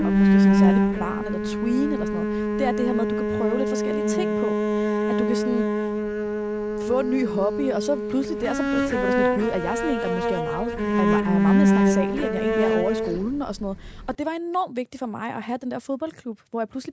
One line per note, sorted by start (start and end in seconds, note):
0.00 0.94 G3
0.95 8.44 G#3
8.44 8.91 C#4
8.92 9.39 B3
9.40 10.77 A#3
10.77 11.23 G#3
11.23 12.17 G3
12.20 13.14 A3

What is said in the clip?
og måske sådan særligt barn eller tween eller sådan noget, det er det her med, at du kan prøve lidt forskellige mm. ting på. At du kan sådan få en ny hobby, og så pludselig der, så tænker du sådan lidt, gud, er jeg sådan en, der måske er meget, er, er meget mere snaksalig, end jeg egentlig er over i skolen og sådan noget. Og det var enormt vigtigt for mig at have den der fodboldklub, hvor jeg pludselig